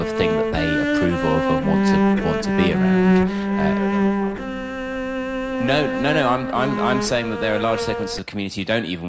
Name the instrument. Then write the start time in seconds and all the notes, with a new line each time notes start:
cello
0.00 A3
0.56 D4
1.09 C4
1.62 G3
2.19 A3
2.44 G3
2.72 F#3
3.27 G3
4.37 C4
6.54 G#3
7.08 A#3